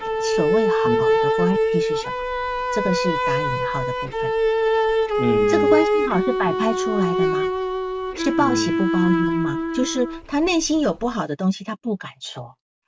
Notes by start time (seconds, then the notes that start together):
0.00 A4
2.03 B4
4.11 A4
5.08 G#4
6.11 F#4
8.17 E4